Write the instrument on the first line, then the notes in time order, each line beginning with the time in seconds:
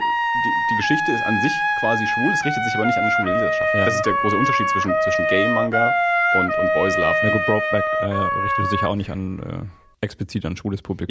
trumpet
0.00 A#5
0.81 G#5
2.43 F#5
2.83 F5
3.24 D#5
4.04 C#5
4.87 D#5
5.72 F5
6.48 D#5
8.11 C#5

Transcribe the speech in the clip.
die, die Geschichte ist an sich quasi schwul, es richtet sich aber nicht an eine schwule Leserschaft. Ja. Das ist der große Unterschied zwischen, zwischen Gay-Manga und, und Boys Love. Na gut, Brokeback äh, richtet sich auch nicht an äh, explizit an schwules Publikum.